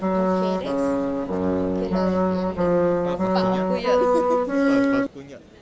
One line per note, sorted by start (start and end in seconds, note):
0.00 0.62 F#3
0.62 1.26 C#3
1.27 1.89 F#2
1.89 2.53 F#3
2.56 3.17 F3
3.17 3.81 F#3
3.82 4.46 B3
4.46 5.07 C#4